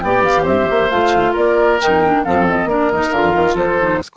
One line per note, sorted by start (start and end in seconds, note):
0.00 0.44 B3
0.00 0.90 G4
0.00 0.42 D5
0.00 0.22 G5
0.23 0.46 F5
0.42 0.66 C4
0.42 1.31 C5
0.42 0.89 E5
0.70 0.90 A#3
0.89 1.34 A3
0.89 1.79 F4
0.89 1.34 F5
1.32 1.81 A#3
1.32 2.21 A#4
1.32 1.80 D5
1.80 2.25 D#3
1.80 2.02 D#4
1.80 2.24 G5
2.03 2.25 D4
2.24 2.64 F3
2.24 2.69 C4
2.24 2.69 A4
2.24 2.46 F5
2.48 2.69 D#5
2.64 3.08 A#3
2.64 2.91 D4
2.64 3.54 A#4
2.64 2.91 D5
2.91 3.13 D#4
2.91 3.12 D#5
3.11 3.34 D3
3.11 3.80 F4
3.11 3.56 F5
3.34 3.55 D#3
3.54 4.00 F3
3.54 3.99 A4
3.54 4.02 C5
3.80 4.02 D#4